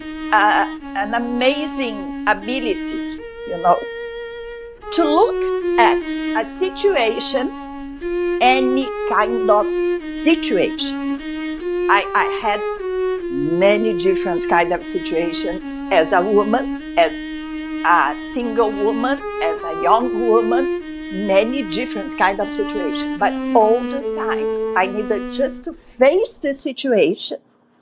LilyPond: \new Staff \with { instrumentName = "viola" } { \time 4/4 \tempo 4 = 75 dis'4 cis'2 dis'4 | ais'2 gis'8 fis'8 f'8 dis'8 | cis'2 f'8 fis'8 gis'8 fis'8 | f'8 dis'4 cis'8 dis'8 f'8 g'8 gis'8 |
fis'8 f'2 dis'4 cis'8~ | cis'4 dis'2 cis'4 | gis'8 g'8 f'4 dis'2 | d'4 c'8 b8 a4 b4 | }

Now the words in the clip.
uh, an amazing ability, you know, to look at a situation, any kind of situation. I, I had many different kind of situations as a woman, as a single woman, as a young woman, many different kind of situations. But all the time, I needed just to face the situation